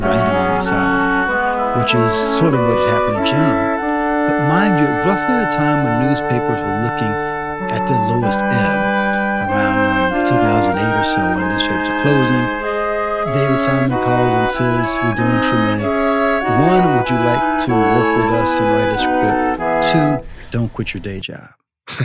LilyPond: <<
  \new Staff \with { instrumentName = "flute" } { \time 4/4 \tempo 4 = 95 fis'8 gis'8 a'4 b'4 cis''4 | d''4 e''4 fis''2~ | fis''1 | a''4 g''2. |
f''4 g''4 gis''2 | dis''4 e''4 fis''4 gis''4~ | gis''4 e''4 fis''4 gis''4 | fis''8 gis''16 a''16 gis''4 fis''4 e''4 | }
  \new Staff \with { instrumentName = "oboe" } { \time 4/4 cis'4 fis'4. e'4. | b'4 a'2.~ | a'1~ | a'4 b'2 c''4~ |
c''8 ais'4. c''2~ | c''4 cis''4 b'4. cis''8 | dis''4 cis''4. b'4. | cis''4 b'4. a'8 gis'4 | }
  \new Staff \with { instrumentName = "clarinet" } { \time 4/4 a8 b8 cis'4 b4 a8 cis'8 | fis'4 e'4 d'2~ | d'1~ | d'2. dis'4 |
f'4 dis'2. | gis'2 fis'4 e'4 | dis'4 gis'4 fis'4 e'8 dis'8 | e'2 dis'4 b4 | }
  \new Staff \with { instrumentName = "bassoon" } { \time 4/4 fis2 gis4 a4 | b4 cis'4 d'2 | d1 | fis4 g2 c'4 |
d'4 dis'4 gis2~ | gis4 cis'4 dis'4 e'4 | c'4 cis'4 dis'4 e'4 | a4 b4 b,4 e4 | }
>>